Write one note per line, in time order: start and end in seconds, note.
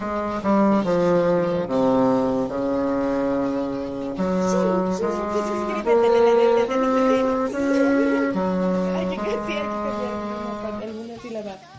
0.00 0.41 G#3
0.42 0.84 G3
0.84 1.67 F3
1.67 2.48 C3
2.48 4.15 C#3
4.17 5.00 F#3
5.00 5.84 G#3
5.84 6.67 A#3
6.67 7.50 C4
7.51 8.34 C#4
8.34 9.16 F#3
9.16 10.83 G#3